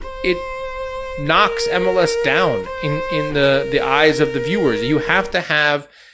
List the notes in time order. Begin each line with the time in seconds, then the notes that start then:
0.02 C5
1.34 A#4
2.65 C5
3.33 A#4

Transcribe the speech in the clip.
it knocks MLS down in in the the eyes of the viewers. You have to have